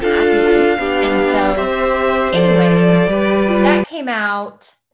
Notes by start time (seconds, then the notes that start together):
0.00 D4 F4 A4 F5
0.78 B3 D4 G4
1.55 C4 G4 C5 E5
2.32 F3 A4 D5
3.07 G3 G4 B4
3.47 F4